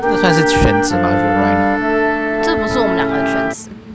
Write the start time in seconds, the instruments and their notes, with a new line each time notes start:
0.00 bassoon A#3, clarinet D4, oboe G4, flute G5
0.89 bassoon F3, oboe A4, flute F5
1.33 bassoon G3
1.79 bassoon A3, flute E5
2.65 bassoon A2, clarinet C#4
3.09 oboe G4